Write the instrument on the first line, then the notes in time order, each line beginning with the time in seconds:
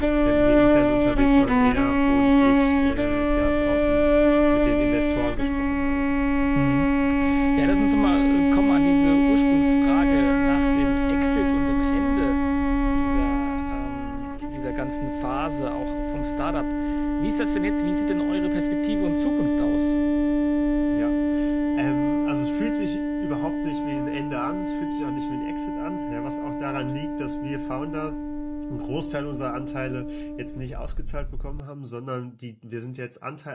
viola
0.00 D4
1.17 C#4
1.47 B3
1.75 C#4
2.96 D4
5.37 C#4
14.40 D4